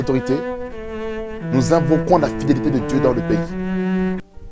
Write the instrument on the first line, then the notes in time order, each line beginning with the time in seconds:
cello
0.01 B3
0.71 A3
1.40 E3
2.08 A2
2.78 D3
3.14 E3
3.48 F#3